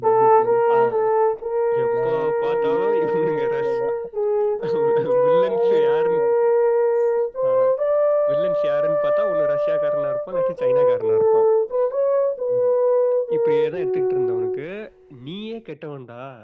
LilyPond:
\new Staff \with { instrumentName = "horn" } { \time 4/4 \tempo 4 = 131 a'4 ais'4 a'4 ais'4~ | ais'1~ | ais'4 gis'4 ais'4 b'4 | ais'1 |
c''4 d''2.~ | d''2~ d''8 c''8 b'4 | a'4. b'8 cis''4 b'4~ | b'4 ais'4 fis'2 | }